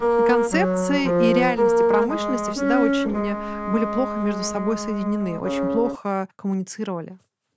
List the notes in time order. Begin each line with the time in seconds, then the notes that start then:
0.00 A#3
0.51 F#3
1.03 F3
1.56 A#3
2.08 G#3
2.55 C#4
3.13 G#3
5.41 C#3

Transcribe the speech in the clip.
концепции и реальности промышленности всегда очень были плохо между собой соединены, очень плохо коммуницировали.